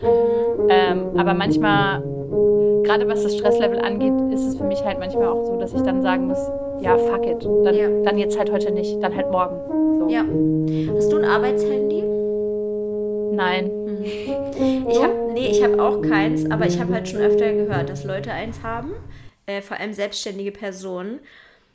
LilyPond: \new Staff \with { instrumentName = "tuba" } { \time 4/4 \tempo 4 = 105 ais4 gis8 fis8 f8 dis8 cis4 | gis2 ais4 c'4 | cis'4 ais4 c'4 cis'4 | ais4 gis2. |
cis'4 dis'4 dis4 gis4~ | gis1~ | gis4 cis'8 c'8 ais4 gis4 | dis4 f8 fis8 gis4 cis4 | }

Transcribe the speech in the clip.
Mhm. Ähm, aber manchmal, gerade was das Stresslevel angeht, ist es für mich halt manchmal auch so, dass ich dann sagen muss, ja, fuck it. Dann, ja. dann jetzt halt heute nicht, dann halt morgen. So. Ja. Hast du ein Arbeitshandy? Nein. Mhm. Ich habe nee, ich habe auch keins, aber ich habe halt schon öfter gehört, dass Leute eins haben, äh, vor allem selbstständige Personen.